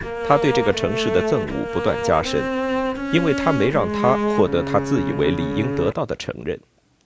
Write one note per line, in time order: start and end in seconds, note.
0.02 0.73 A#3
0.73 1.47 A3
1.50 2.24 A#3
2.24 2.96 C4
2.96 3.70 C#4
3.72 4.44 G#3
4.44 5.92 C#3